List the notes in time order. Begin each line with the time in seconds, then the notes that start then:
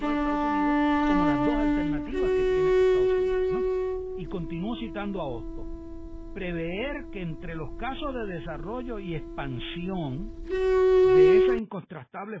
0.00 D4
2.12 F#4
4.20 E4
10.50 F#4